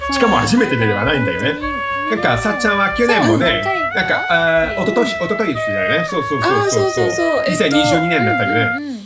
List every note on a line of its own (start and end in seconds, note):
0.00 0.52 C#5
0.56 1.60 B4
1.60 2.14 C#5
2.15 3.37 D5
3.40 3.90 E5
3.90 4.44 F#5
4.46 5.54 E5
5.54 6.08 D#5
6.08 6.62 C#5
6.64 7.71 D#5
7.71 8.78 F5